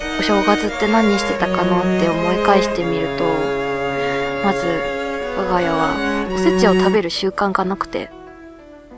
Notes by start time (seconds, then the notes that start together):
0.00 D#4 A#4 D#5 F#5
0.68 A#3 C#5 F5
1.04 G#3
1.39 F#3 D#5
2.08 G#3 G#4 C5
2.75 C#3 C#5 F5
4.87 C#4
5.23 B3
5.55 A#3 C#4 F#5
5.93 G#3
6.26 F#3 F#4 A#5